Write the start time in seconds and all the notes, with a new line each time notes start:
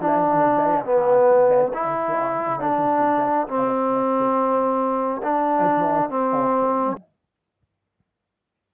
0.00 D4
0.85 B3
1.73 E4
2.60 D4
3.47 C4
5.23 D4
6.09 C4